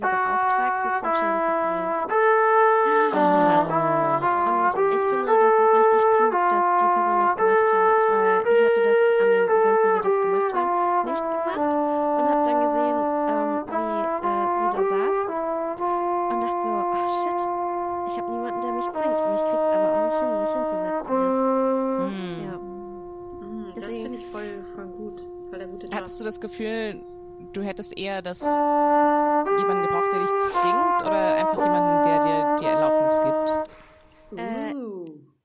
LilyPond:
\new Staff \with { instrumentName = "trombone" } { \time 4/4 \tempo 4 = 57 fis'4 e'4 a'4 d'8 e'8 | f'8 g'8 a'4 f'4 a'4 | ais'4 a'8 g'8 f'8 e'8 d'4~ | d'4 e'8 f'8 g'8 e'8 f'4~ |
f'2 dis'2 | c'4 f'2.~ | f'2. d'4 | g'4 f'8 dis'8 d'4 dis'4 | }